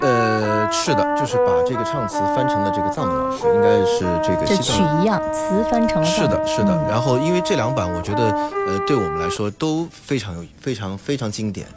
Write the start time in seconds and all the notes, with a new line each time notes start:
0.00 F#4
0.43 E4
0.86 D4
1.29 B3
1.72 E4
2.12 D4
2.97 C4
3.42 A#3
4.02 D#4
4.69 D4
5.08 D#4
8.10 D4
8.51 G4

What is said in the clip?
呃，是的，就是把这个唱词翻成了这个藏文老师，应该是这个这西藏曲一样，词翻成了是的，是的。嗯然后，因为这两版，我觉得，呃，对我们来说都非常有、非常非常经典。